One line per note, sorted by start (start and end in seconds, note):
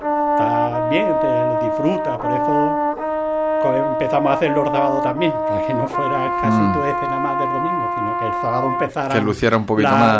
0.00 0.70 D4
0.70 2.18 D#4
2.22 2.96 D4
2.98 4.44 D#4
4.44 5.15 D4
5.15 5.90 D#4
5.92 8.89 F4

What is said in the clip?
está bien, te lo disfrutas, por eso empezamos a hacerlo el sábado también, para que no fuera el casito ese nada más del domingo, sino que el sábado empezara Se luciera un poquito la, más.